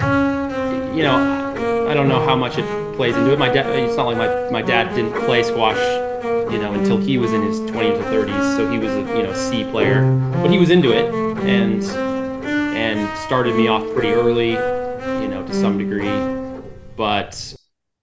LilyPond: \new Staff \with { instrumentName = "double bass" } { \time 4/4 \tempo 4 = 116 cis'4 c'4 cis'4 ais4 | dis4 gis4 cis'8 b8 ais4 | b4 fis8 gis8 ais4 b4 | ais8 gis8 g4 a4 ais8 c'8 |
cis'4 c'8 ais8 c'4 c4 | f4 ais8 a8 g4 c'4 | d'4 dis'4 a4 ais4 | b4 c'4 g4 c'4 | }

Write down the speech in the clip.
you know, I don't know how much it plays into it. My dad, it's not like my my dad didn't play squash, you know, until he was in his 20s or 30s. So he was a you know a C player, but he was into it and and started me off pretty early, you know, to some degree. But